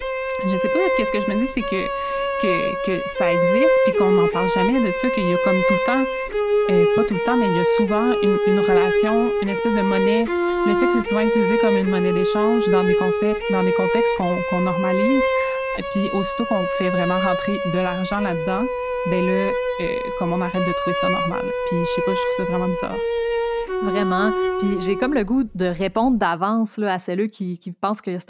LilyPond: \new Staff \with { instrumentName = "violin" } { \time 4/4 \tempo 4 = 76 c''2 cis''2 | c''4 gis'8 ais'8 c''2 | gis'4 ais'4 gis'2 | ais'4 f'4 ais'4 gis'4~ |
gis'4 ais'4 c''2 | cis''2. b'4~ | b'2 cis''4 b'4~ | b'4 ais'4 fis'2 | }